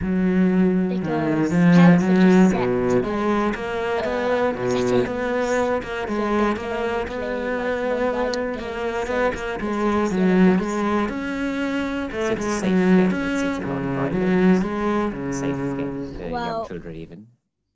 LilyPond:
\new Staff \with { instrumentName = "cello" } { \time 4/4 \tempo 4 = 119 fis2 dis4 f4 | fis4 b,4 gis4 ais4 | b4 b,4 b4. ais8 | gis4 ais4 b2~ |
b4 ais4 b8 ais8 gis4 | fis4 gis4 cis'2 | a8 gis8 fis4 cis'4 cis4 | fis4 gis4 cis2 | }